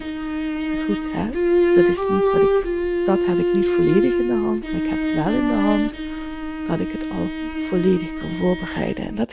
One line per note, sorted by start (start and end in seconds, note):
0.00 1.31 D#4
1.34 1.96 F4
1.96 2.62 G4
2.64 4.62 F4
4.62 5.26 D#4
5.26 5.92 D4
5.93 9.21 D#4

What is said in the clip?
Maar goed, hè, dat is niet wat ik, dat heb ik niet volledig in de hand, maar ik heb wel in de hand dat ik het al volledig kan voorbereiden. En dat